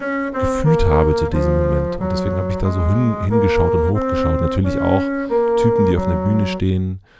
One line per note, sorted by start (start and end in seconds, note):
0.00 0.32 C#4
0.33 0.64 C4
0.64 1.30 A#3
1.32 1.98 F3
1.99 2.62 F#3
2.62 3.28 G#3
3.29 3.93 A#3
3.93 4.59 C4
4.63 5.28 C#4
5.28 5.94 A#3
5.94 6.60 F#3